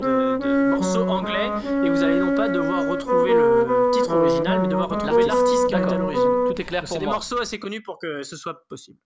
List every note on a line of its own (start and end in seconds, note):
0.00 0.38 C4
0.38 0.79 C#4
0.79 1.20 F#3
1.20 1.61 G#3
1.62 3.04 C#4
3.06 3.26 B3
3.26 3.65 A#3
3.65 4.06 B3
4.06 4.45 E3
4.45 4.86 F#3
4.90 5.09 G#3
5.09 5.28 A#3
5.28 5.68 B3
5.72 6.11 F#3
6.11 6.52 B3